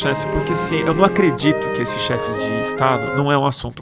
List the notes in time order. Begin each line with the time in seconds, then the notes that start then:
0.00 G#3 D#4 G#4 C5
0.23 G3
0.46 F3 F4
0.70 E3 G4 A#4
0.93 F3 G#4
1.16 F4
1.40 G3 D#4 A#4 D#5
1.85 G#3 G#4 C5
2.09 A#3 C#5
2.33 C4 D#5
2.76 C#4 F5
3.02 C4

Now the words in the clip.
chance, porque assim, eu não acredito que esses chefes de Estado não é um assunto